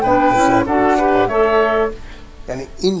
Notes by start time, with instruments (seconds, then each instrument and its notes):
0.00 bassoon B3, clarinet D4, oboe B4, flute G5
0.34 bassoon C#4, clarinet E4
0.65 bassoon D4, clarinet F#4, oboe A4, flute F#5
0.97 clarinet G4, oboe B4
1.27 bassoon A3, clarinet A4, oboe C#5, flute E5